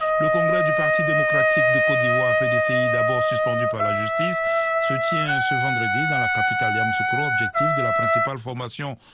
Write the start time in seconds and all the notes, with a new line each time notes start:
0.00 D#5
3.78 E5
5.26 F#5
7.53 E5